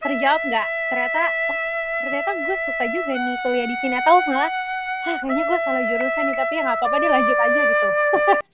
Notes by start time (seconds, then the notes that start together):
0.01 E5
3.13 F#5
5.28 E5
6.84 D5